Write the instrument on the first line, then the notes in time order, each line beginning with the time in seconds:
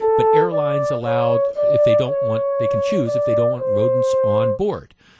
horn
0.00 A4
0.50 D5
1.03 C#5
1.55 D5
2.05 C#5
3.06 D5
3.58 C5